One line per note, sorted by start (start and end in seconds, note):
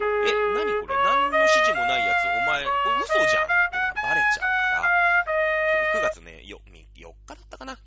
0.00 0.86 G#4
0.88 1.31 C#5
1.31 1.74 D#5
1.74 2.61 F5
2.64 3.08 C#5
3.08 3.48 D#5
3.48 3.70 F5
3.72 3.94 F#5
3.95 4.38 G#5
4.40 4.82 F#5
4.82 5.26 F5
5.26 6.14 D#5